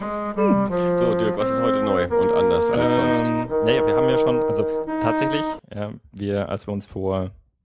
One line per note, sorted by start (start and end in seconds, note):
0.00 0.34 G#3
0.35 0.69 G3
0.69 1.38 F3
1.38 2.07 C4
2.09 2.76 A#3
2.76 3.46 D#4
3.49 4.86 D#3
4.86 5.56 D#4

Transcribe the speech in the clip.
Hm. So, Dirk, was ist heute neu und anders als sonst? Ähm, ja, ja, wir haben ja schon, also tatsächlich, ja, wir, als wir uns vor